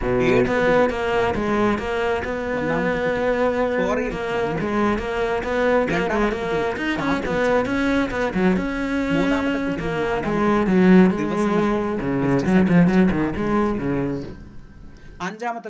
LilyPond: \new Staff \with { instrumentName = "cello" } { \time 4/4 \tempo 4 = 135 b,4 b4 ais4 gis4 | ais4 b2.~ | b4~ b16 ais4 gis4 ais8.~ | ais16 b4 ais8 gis8 ais4 dis'8 cis'16~ |
cis'16 b4 cis'4 b8 fis8 cis'8.~ | cis'2 ais4 gis4 | fis4 gis2 cis4 | fis8 f8 fis8 dis8 gis4 cis4 | }